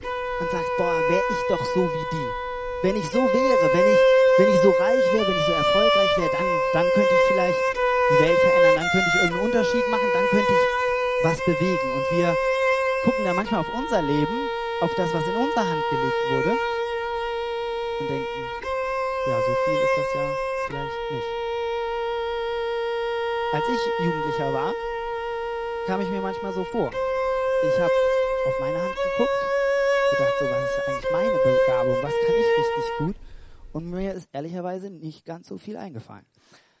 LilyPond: \new Staff \with { instrumentName = "violin" } { \time 4/4 \tempo 4 = 58 b'2. c''4~ | c''4 d''4 c''4. b'8 | c''8 f''8 b'2 c''4~ | c''4 ais'2.~ |
ais'2 c''2 | ais'1~ | ais'2 c''2 | cis''2 c''4 ais'4 | }